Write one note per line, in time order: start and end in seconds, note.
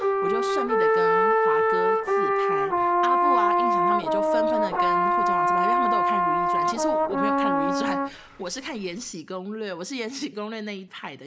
0.00 0.67 G4
0.68 2.03 A4
2.07 2.70 G4
2.70 4.03 F4
4.03 4.70 D#4
4.75 6.76 F4
6.76 7.09 D#4
7.10 8.11 C#4